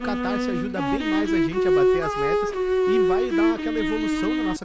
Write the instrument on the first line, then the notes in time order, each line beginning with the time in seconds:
viola
0.00 B3
0.76 C#4
0.99 D#4
1.26 E4
1.51 F#4
2.01 G#4
2.53 F#4
3.30 E4
3.57 D#4